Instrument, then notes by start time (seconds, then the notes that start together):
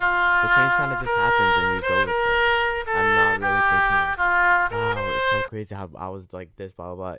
oboe
0.00 F4
1.05 A#4
1.82 C5
2.06 A#4
2.86 A4
3.41 G4
4.17 F4
4.70 A#4
4.95 C5